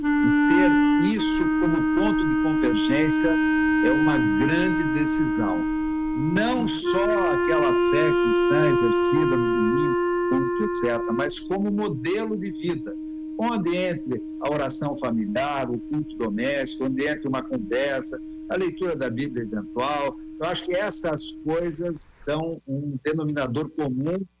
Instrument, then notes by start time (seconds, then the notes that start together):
clarinet
0.00 D4
1.14 D#4
6.82 F4
11.33 D#4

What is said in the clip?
e ter isso como ponto de convergência é uma grande decisão. Não só aquela fé cristã exercida no domingo, culto, etc., mas como modelo de vida, onde entre a oração familiar, o culto doméstico, onde entre uma conversa, a leitura da Bíblia eventual. Eu acho que essas coisas dão um denominador comum